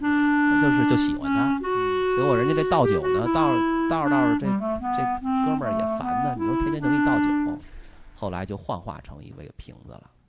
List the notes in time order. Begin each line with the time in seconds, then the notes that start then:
0.00 D4
1.20 C#4
1.60 F#4
2.81 G4
3.01 F#4
3.22 E4
4.00 D4
4.40 G3
4.59 A3
4.79 B3
5.21 C4
5.61 A3
6.00 B3
6.36 E4
6.78 D4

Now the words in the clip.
就是就喜欢他，嗯，结果人家这倒酒呢，倒着倒着倒着，这这哥们儿也烦呢。你说天天就给你倒酒，后来就幻化成一位瓶子了，